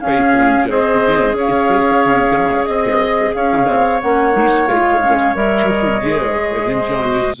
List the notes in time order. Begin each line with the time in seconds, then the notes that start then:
0.00 C#4 G#4 F5
0.67 C4 G#4 C5 D#5
1.33 C#4 C#5
1.39 F5
2.65 C4 D#5
3.34 C#4 C#5 F5
3.67 C4
4.01 A#3 C#4 F#5
4.32 D#4
4.66 G#3 F4 F5
5.01 C#4
5.35 G3 A#4 E5
5.68 D#5
6.02 G#3 G#4
6.68 C5
6.99 F#4